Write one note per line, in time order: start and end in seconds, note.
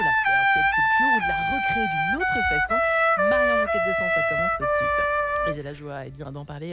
0.00 0.24 A5
0.24 0.72 G5
0.72 1.20 A5
1.20 2.17 G5
2.19 2.67 F#5
2.69 3.17 E5
3.17 3.66 D5
3.66 4.61 E5
4.61 5.57 D5